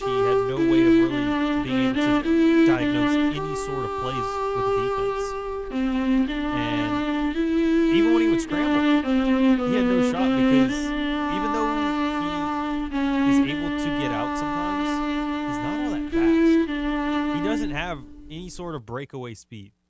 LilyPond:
\new Staff \with { instrumentName = "viola" } { \time 4/4 \tempo 4 = 108 g'4 e'4 d'4 c'8 d'8 | e'4 d'4 g'2~ | g'2~ g'16 c'4 d'8.~ | d'4~ d'16 e'2 d'8.~ |
d'16 c'4 b4 c'4 d'8.~ | d'2.~ d'16 cis'8.~ | cis'16 d'2.~ d'8.~ | d'4 e'4 d'2 | }